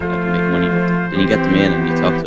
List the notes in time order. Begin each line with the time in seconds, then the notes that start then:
0.00 F3 A3 F4 C5
1.13 E3 C4 G4
1.68 B3